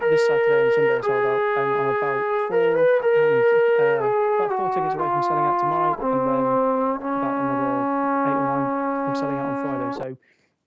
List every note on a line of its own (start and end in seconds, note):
0.00 1.00 A#4
1.02 2.51 G#4
2.51 2.75 A#4
2.75 3.00 B4
3.01 4.00 A#4
4.00 4.50 G#4
4.50 4.98 F#4
4.98 5.98 F4
6.00 7.00 C4
7.00 10.00 C#4